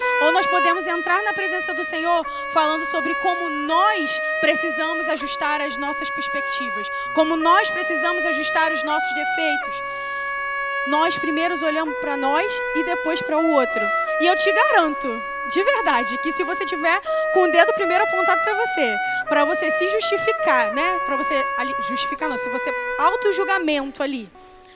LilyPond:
\new Staff \with { instrumentName = "trumpet" } { \time 4/4 \tempo 4 = 81 b'8 cis''8 dis''2 cis''4~ | cis''4 dis''2 cis''4~ | cis''2 dis''2 | fis''4 cis''2. |
b'2 e''4 dis''4 | cis''2. dis''4 | e''4 fis''4 dis''4 e''8 dis''8 | cis''2 b'2 | }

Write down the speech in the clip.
Ou nós podemos entrar na presença do Senhor falando sobre como nós precisamos ajustar as nossas perspectivas, como nós precisamos ajustar os nossos defeitos, nós primeiros olhamos para nós e depois para o outro. E eu te garanto, de verdade, que se você tiver com o dedo primeiro apontado para você, para você se justificar, né? Para você ali, justificar não, se você auto-julgamento ali,